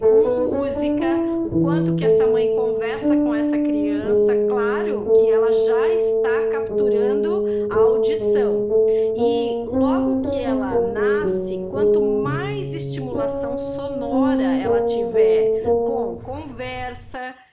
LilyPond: \new Staff \with { instrumentName = "tuba" } { \time 4/4 \tempo 4 = 119 a8 b8 cis'8 d'8 e'4 e4 | a2 d'2 | gis2 a2~ | a4~ a16 gis2 a8.~ |
a16 gis4 a4 ais4 c'8.~ | c'16 cis'8 c'8 ais8 gis8 fis4 gis8.~ | gis16 cis4.~ cis16 cis'2 | c'4 ais4 a4 ais4 | }